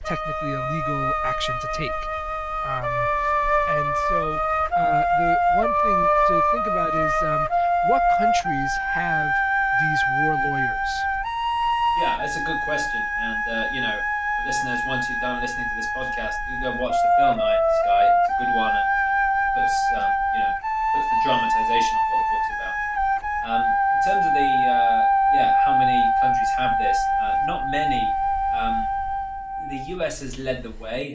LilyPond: \new Staff \with { instrumentName = "flute" } { \time 4/4 \tempo 4 = 64 dis''2. d''4~ | d''8 dis''8 f''4 d''4 dis''4 | f''4 g''2. | ais''4 gis''2.~ |
gis''2 f''8 e''8 f''8 g''8~ | g''2 a''2 | gis''8 g''16 gis''16 g''2.~ | g''1 | }